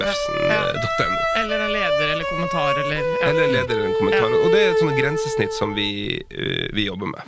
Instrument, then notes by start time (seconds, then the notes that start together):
violin
0.00 D5
0.74 E5
1.48 D5
2.20 C#5
2.96 B4
3.67 A4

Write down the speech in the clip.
vefsen.no. Eller en leder eller kommentar eller ja. Eller en leder eller en kommentar. Ja. Og det er et sånt grensesnitt som vi, eh, vi jobber med.